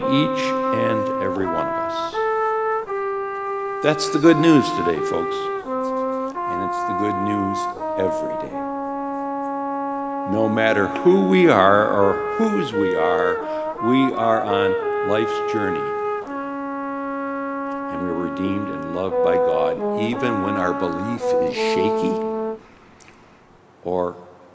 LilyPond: \new Staff \with { instrumentName = "trombone" } { \time 4/4 \tempo 4 = 85 c'2 e'4 a'4 | g'2 f'4 g'4 | c'4 f'2 dis'4 | cis'1~ |
cis'4 gis'4 ais'4 dis'8 f'8 | fis'8 ais'8 gis'2 cis'4~ | cis'2. b4 | gis8 cis'4. b8 a4. | }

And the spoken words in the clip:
each and every one of us. That's the good news today, folks. And it's the good news every day. No matter who we are or whose we are, we are on life's journey and we are redeemed and loved by God even when our belief is shaky or